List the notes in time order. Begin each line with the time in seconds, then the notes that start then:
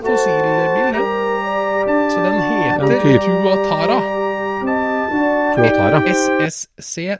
0.00 A3 F#4 C5 A5
0.91 G3 G4 A#4 A#5
1.43 D5
1.85 D4 A5
2.34 F#4
2.77 G3 G4 A#5
4.61 C4 D#5 A5
5.10 D4 F#4 D5
5.54 D#4 G4 G5
6.02 C5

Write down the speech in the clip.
fossilbil, det. Så den heter ja, Tuatara. Tuatara. SSC